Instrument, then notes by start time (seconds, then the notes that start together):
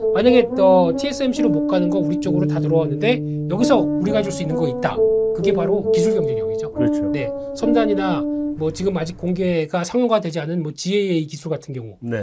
tuba
0.00 A3
0.27 A#3
0.49 C4
0.92 C#4
1.36 D4
2.23 D3
3.59 D4
4.06 C#4
4.49 B3
4.95 A3
5.41 G3
5.83 A3
6.75 D4
7.16 C#4
7.62 D4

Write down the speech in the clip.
만약에 또 TSMC로 못 가는 거 우리 쪽으로 다 들어왔는데 여기서 우리가 줄수 있는 거 있다. 그게 바로 기술 경쟁력이죠. 그렇죠. 네, 선단이나 뭐 지금 아직 공개가 상용화 되지 않은 뭐 GAA 기술 같은 경우 네.